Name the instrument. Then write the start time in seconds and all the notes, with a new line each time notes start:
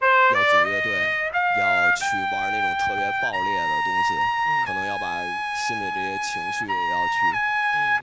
trumpet
0.01 C5
0.34 D5
0.64 D#5
1.33 F5
2.00 G5
3.32 A#5
4.66 G#5
6.68 A#5
7.33 G#5